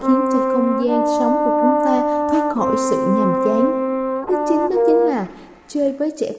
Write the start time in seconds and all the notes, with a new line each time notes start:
0.00 C4
0.85 D4
2.56 C4
4.28 D4
4.71 A#3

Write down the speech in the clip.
khiến cho không gian sống của chúng ta thoát khỏi sự nhàm chán. Thứ chín đó chính là chơi với trẻ